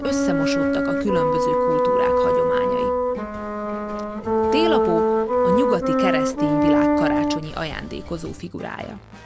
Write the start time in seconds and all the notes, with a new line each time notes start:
0.00 C#4
1.06 B3
3.15 G#3
4.24 A3
5.26 B3
5.80 C4
6.35 D4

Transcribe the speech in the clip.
összemosódtak a különböző kultúrák hagyományai. Télapó a nyugati keresztény világ karácsonyi ajándékozó figurája.